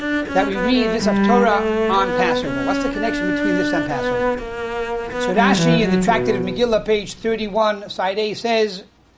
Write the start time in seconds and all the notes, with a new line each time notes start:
0.00 D4
0.28 C#4
0.53 B3
0.74 A3
1.01 G3
1.47 A3
1.94 B3
2.45 C#4
2.94 D4
3.90 B3
4.38 A#3
5.11 B3
5.34 G3
5.57 E3
5.82 F#3
6.10 B2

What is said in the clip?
that we read this Haftorah on Passover? What's the connection between this and Passover? So Rashi in the Tractate of Megillah, page 31, side A, says